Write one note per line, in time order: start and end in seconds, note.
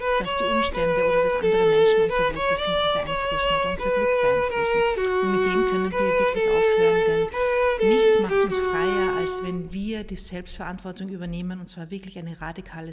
0.00 0.24 B4
0.24 0.72 C#5
0.73 1.41 B4
1.41 2.09 A4
2.09 2.33 B4
2.35 2.57 C#5
2.57 3.05 D5
3.06 3.76 C#5
3.79 4.49 B4
4.49 4.96 A#4
4.96 5.91 F#4
5.91 6.34 B4
6.34 7.29 A4
7.32 7.78 B4
7.78 8.25 A4
8.28 8.50 G4
8.50 9.68 F#4